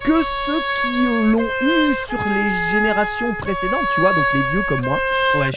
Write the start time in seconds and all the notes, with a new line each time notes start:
0.00 C#5
1.37 C5
2.08 G#4
3.45 C#5
4.82 C5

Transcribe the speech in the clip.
que ceux qui l'ont eu sur les générations précédentes, tu vois, donc les vieux comme moi. Ouais, je